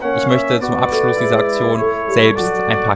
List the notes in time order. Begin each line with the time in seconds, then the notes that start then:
0.00 A#3 C#4 C#5 F#5
0.29 E5
0.59 B3 F#4 B4 D5
0.90 A3
1.16 G#3 E4
1.76 A3 A4 C#5
2.07 G3
2.35 F#3 F#4 D5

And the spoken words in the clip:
Ich möchte zum Abschluss dieser Aktion selbst ein paar